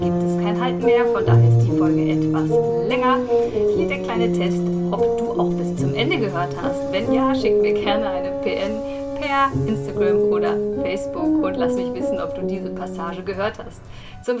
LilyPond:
\new Staff \with { instrumentName = "tuba" } { \time 4/4 \tempo 4 = 145 f2 ais4 ais,4 | dis2 ais4 b4 | ais8 gis8 fis4 f2 | ais4 f4 cis2 |
cis'4 c'4 gis4 cis'4~ | cis'2. cis4 | gis2 cis'4 dis'8 cis'8 | b4 cis'4 fis2 | }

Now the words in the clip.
gibt es kein Halten mehr. Von daher ist die Folge etwas länger. Hier der kleine Test, ob du auch bis zum Ende gehört hast. Wenn ja, schick mir gerne eine PN per Instagram oder Facebook und lass mich wissen, ob du diese Passage gehört hast. Zum